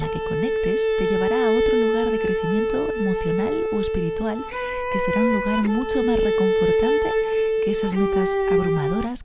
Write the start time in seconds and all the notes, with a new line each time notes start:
0.00 A4
4.51 B4
5.66 A4
7.95 G4